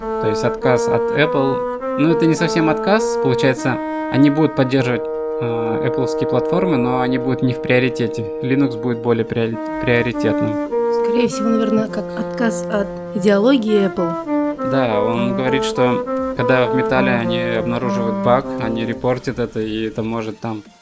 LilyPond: \new Staff \with { instrumentName = "bassoon" } { \time 4/4 \tempo 4 = 101 a4 ais4 b4 c'8 ais8 | a4 ais4 dis'2 | dis1~ | dis1 |
dis'4 d'4 ais4 c'4 | f2. f'8 e'8 | d'8 c'8 b8 g8 a8 b8 c'8 b8 | a8 g8 f4 g4 c4 | }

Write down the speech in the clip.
то есть отказ от Apple. Ну, это не совсем отказ, получается, они будут поддерживать э, Apple платформы, но они будут не в приоритете. Linux будет более приоритетным. Скорее всего, наверное, как отказ от идеологии Apple. Да, он говорит, что когда в металле они обнаруживают баг, они репортят это, и это может там